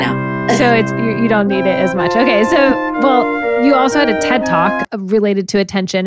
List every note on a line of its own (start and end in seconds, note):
0.00 1.44 C3
0.00 1.50 G3
0.00 1.50 E4
0.00 1.45 C5
1.44 1.93 C4
1.44 1.96 E4
1.44 2.95 C5
1.44 1.97 G5
1.95 2.44 F4
1.95 3.41 F4
1.95 2.93 A5
2.46 2.95 D#4
2.93 3.42 D4
2.93 3.41 A#4
2.93 3.90 F5
3.41 3.90 A#3
3.41 4.38 A#4
3.41 3.89 D5
3.91 4.16 D#4
3.91 4.85 D#5
3.91 4.39 G5
4.17 4.39 D4
4.39 4.85 C4
4.39 4.62 D#4
4.39 4.85 G#5
4.62 4.85 F4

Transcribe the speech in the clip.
now. so it's you, you don't need it as much. Okay, so well, you also had a TED talk related to attention.